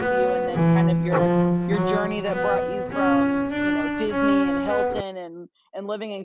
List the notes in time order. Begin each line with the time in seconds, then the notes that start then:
0.00 B3
0.55 E3
1.17 F3
1.74 F#3
2.32 B3
2.91 C#4
3.50 D4
4.09 C#4
4.68 B3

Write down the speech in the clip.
of you and then kind of your your journey that brought you from you know Disney and Hilton and and living in